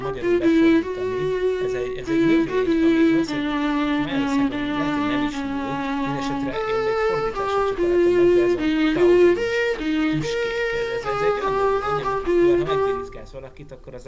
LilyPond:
\new Staff \with { instrumentName = "viola" } { \time 4/4 \tempo 4 = 147 g'8 f'8 e'4 fis'2~ | fis'4 e'4 fis'8 e'4. | d'2 cis'4 d'4~ | d'4 cis'2. |
a'2 g'4 f'4~ | f'4 dis'4 f'4 ais'4 | dis'4 ais'2 gis'4 | g'4 gis'8 g'8 f'4 g'4 | }